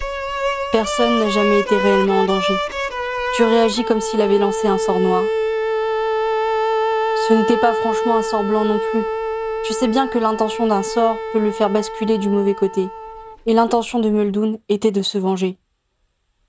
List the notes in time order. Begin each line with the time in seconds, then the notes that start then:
0.00 C#5
0.83 D5
1.24 C#5
1.65 B4
2.07 A4
2.27 D5
2.71 C#5
2.90 B4
3.76 A4